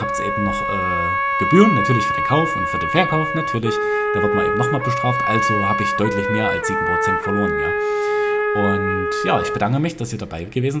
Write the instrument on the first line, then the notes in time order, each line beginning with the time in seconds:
trumpet
0.00 C#5
3.64 G#4
4.80 C#5
6.02 B4
6.62 A4
7.23 G#4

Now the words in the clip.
habt ihr eben noch äh, Gebühren, natürlich für den Kauf und für den Verkauf natürlich. Da wird man eben nochmal bestraft, also habe ich deutlich mehr als 7% verloren, ja. Und ja, ich bedanke mich, dass ihr dabei gewesen